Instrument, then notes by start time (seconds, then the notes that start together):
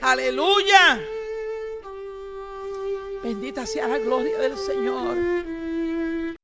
viola
0.01 G4
0.91 A4
1.83 G4
3.64 A4
4.52 G4
5.00 F4
5.45 E4